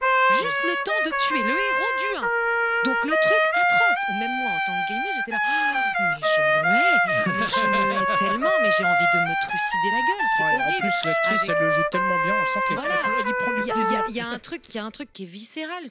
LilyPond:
\new Staff \with { instrumentName = "trumpet" } { \time 4/4 \tempo 4 = 136 c''4 cis''4 dis''8 cis''8 c''4~ | c''4 ais'2 dis''4 | f''4 g''2. | gis''4 g''8 f''8 dis''4 f''4 |
dis''8 cis''8 c''4 cis''4 dis''4 | f''4 g''8 gis''8 ais''4 a''4 | g''8 f''8 e''4 d''4 c''4~ | c''4 d''8 c''8 b'4 a'4 | }